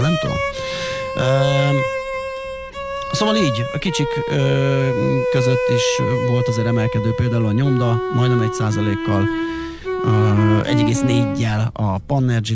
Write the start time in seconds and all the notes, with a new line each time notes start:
0.00 D#5
0.26 C#5
0.53 C5
2.72 C#5
3.85 A#4
4.37 B4
7.62 F#4
8.69 E4
9.84 F#4
10.36 E4
10.65 D4
10.92 C#4